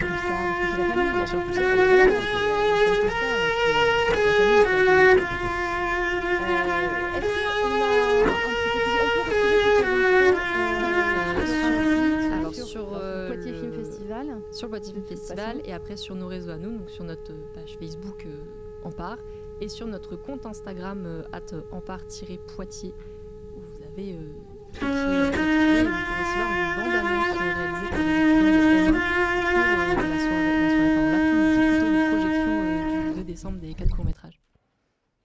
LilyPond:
\new Staff \with { instrumentName = "cello" } { \time 4/4 \tempo 4 = 58 f'4. fis'8 gis'4 ais'4 | gis'8 fis'8 f'2 gis'4 | ais'4 gis'8 fis'8 f'4 dis'4 | gis'1~ |
gis'1~ | gis'1 | cis'8 dis'8 f'2 dis'4 | f'4 dis'2. | }